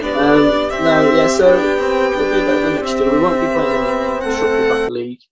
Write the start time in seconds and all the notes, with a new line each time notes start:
0.00 B3 D4 G4 D5
0.70 C4 E5
1.43 B3 D4 G5
1.78 C4
2.14 D4
2.79 C4 E5
3.53 B3
4.20 A3 A4 F#5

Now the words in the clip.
yeah. Um, no, yeah, so there'll be a bit of a mixture. We won't be playing any structured BAFA league.